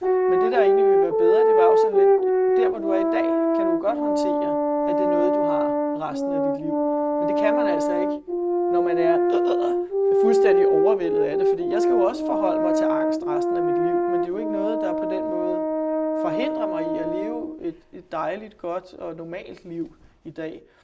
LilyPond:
\new Staff \with { instrumentName = "horn" } { \time 4/4 \tempo 4 = 109 fis'4 g'4 a'4. g'8 | fis'4 e'2 d'4~ | d'2. cis'4 | d'2. f'4~ |
f'2 g'2 | gis'8 g'8 f'4 dis'2 | f'2 dis'2~ | dis'1 | }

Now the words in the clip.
Men det, der egentlig vil være bedre, det var jo sådan lidt, der hvor du er i dag, kan du godt håndtere, at det er noget, du har resten af dit liv. Men det kan man altså ikke, når man er øh, fuldstændig overvældet af det, fordi jeg skal jo også forholde mig til angst resten af mit liv, men det er jo ikke noget, der på den måde forhindrer mig i at leve et, et dejligt, godt og normalt liv i dag.